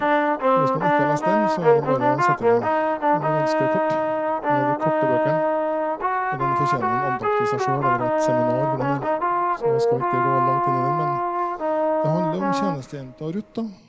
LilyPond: \new Staff \with { instrumentName = "trombone" } { \time 4/4 \tempo 4 = 150 d'4 c'4 d'4 dis'4 | ais8 c'8 d'8 f'8 ais8 dis'4 d'8 | dis'2. d'4 | dis'2. fis'4 |
f'4 fis'4 gis'4 fis'8 f'8 | dis'2 cis'8 dis'8 f'4 | ais4 f'2.~ | f'4 dis'2 cis'4 | }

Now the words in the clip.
Og Hvis man ikke har lest den, så er det bare å sette i gang. Den er ganske kort. En av de korte bøkene. Og den fortjener en andakt i seg sjøl, eller et seminar for den del. Så jeg skal ikke gå langt inn i den, men det handler om tjenestejenta Ruth, da,